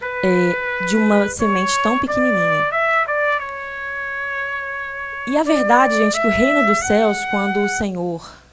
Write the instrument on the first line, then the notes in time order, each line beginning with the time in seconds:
trumpet
0.01 B4
1.38 C#5
2.07 D5
2.71 E5
3.07 D5
3.39 C#5
5.45 D5
6.13 E5
6.82 F#5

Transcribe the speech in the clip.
é, de uma semente tão pequenininha. E a verdade, gente, que o reino dos céus, quando o Senhor.